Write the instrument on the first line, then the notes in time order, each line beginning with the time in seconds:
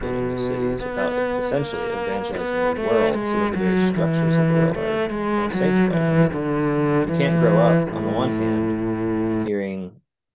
cello
0.01 B2
0.79 B3
1.55 A#3
2.36 B3
2.76 A3
3.14 G#3
3.55 F#3
3.95 E3
4.75 A3
5.10 G#3
5.53 F#3
5.91 E3
6.33 D3
7.08 E3
7.89 A2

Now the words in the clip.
building new cities, without essentially evangelizing the world so that the very structures of the world are are sanctified. I mean, you can't grow up on the one hand hearing